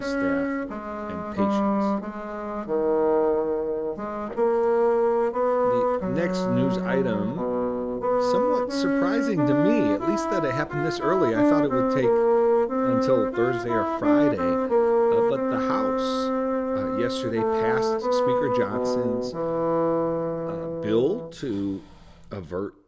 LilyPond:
\new Staff \with { instrumentName = "bassoon" } { \time 4/4 \tempo 4 = 90 cis'4 gis4 g4 gis4 | dis2 gis8 ais4. | b4 fis2 b,4 | b4 cis'4 d'4 e'4 |
f'8 e'8 d'8 c'8 ais4 c'4 | f'8 e'8 d'8 c'8 ais4 c'4~ | c'2 a4 b4 | b,4 e2. | }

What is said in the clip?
staff, and patients. The next news item, somewhat surprising to me, at least that it happened this early. I thought it would take until Thursday or Friday, uh, but the House uh, yesterday passed Speaker Johnson's uh, bill to avert